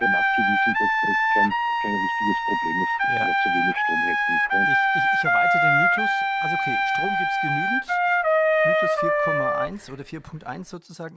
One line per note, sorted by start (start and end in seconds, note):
0.00 0.74 G5
0.74 1.49 A5
1.50 2.99 A#5
2.99 3.74 G5
3.74 4.49 G#5
4.49 5.24 G5
5.24 5.97 F5
5.97 7.85 G5
7.88 8.23 F5
8.23 8.96 D#5
8.96 9.71 D5